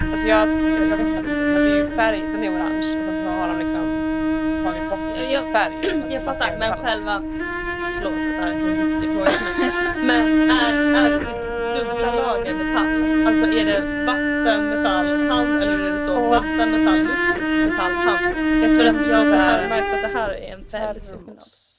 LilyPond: \new Staff \with { instrumentName = "cello" } { \time 4/4 \tempo 4 = 95 dis'2 d'4 dis'4~ | dis'1~ | dis'2.~ dis'8. f'16~ | f'8. dis'2 f'4 dis'16~ |
dis'8. d'4 ais2 dis'16~ | dis'4.~ dis'16 d'2~ d'16~ | d'2 dis'4 f'8 dis'8 | f'4 dis'4 d'4 g'4 | }